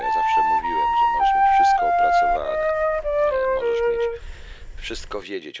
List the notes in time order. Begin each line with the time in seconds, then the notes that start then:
0.00 A5
0.62 A#5
1.19 G5
1.77 F5
2.41 D#5
3.03 D5
3.30 C5
3.59 A#4